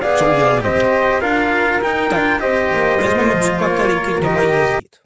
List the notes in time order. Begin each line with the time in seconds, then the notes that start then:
0.00 B3 G#4 D5 F5
0.60 C4 G4 C5 D#5
1.20 D4 F4 A#4 F5
1.81 D#4 G5
2.12 D4 F4
2.39 C4 G4 C5 D#5
2.73 A#3
3.02 G#3 F4
3.17 A3
3.33 F3
3.59 A#3 C#5
3.94 A#4
4.21 D#3 G4 D#5